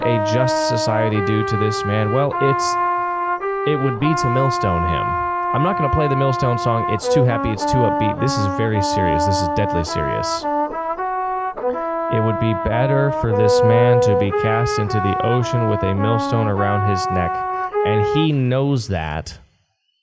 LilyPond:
\new Staff \with { instrumentName = "trombone" } { \time 4/4 \tempo 4 = 105 dis'2 g'2 | f'2 g'4 f'4~ | f'1~ | f'16 b8 cis'8 d'4 cis'4 d'8.~ |
d'4~ d'16 e'4 d'8 e'8 fis'8.~ | fis'16 b16 e'4.~ e'16 dis'4 b8.~ | b4 gis'4 fis'4 e'4 | cis'4 fis'2 gis'4 | }